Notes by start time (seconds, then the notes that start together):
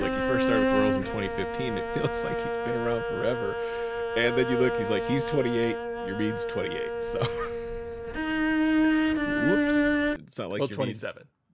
0.00 C4
1.03 A#3
8.14 D#4
9.16 D4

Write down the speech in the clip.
Like he first started with the Royals in 2015. It feels like he's been around forever. And then you look, he's like he's 28. Yermin's 28. So, whoops, it's not like well, Yermin's- 27.